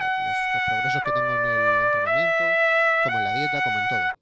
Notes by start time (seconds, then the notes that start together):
0.00 F#5
1.04 D5
2.06 E5
3.08 F#5